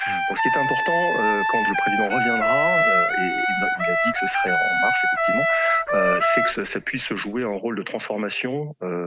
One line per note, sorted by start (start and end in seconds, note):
0.00 0.34 G5
0.36 1.73 A5
1.73 2.08 G5
2.09 2.41 F#5
2.41 3.09 E5
3.09 3.78 F#5
3.78 4.13 E5
4.15 4.32 F#5
4.33 4.47 G5
4.47 5.16 F#5
5.16 5.85 E5
5.87 6.19 D5
6.19 6.54 E5